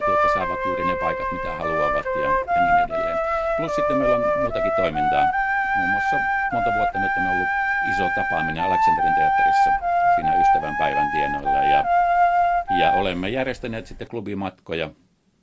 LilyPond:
\new Staff \with { instrumentName = "flute" } { \time 4/4 \tempo 4 = 147 d''4 c''2. | d''4 c''4 f''4 e''4~ | e''4 d''2 e''4 | fis''4 g''2. |
f''4 g''2.~ | g''4 a''4 g''2 | f''4 g''4 gis''2 | g''4 f''2 g''4 | }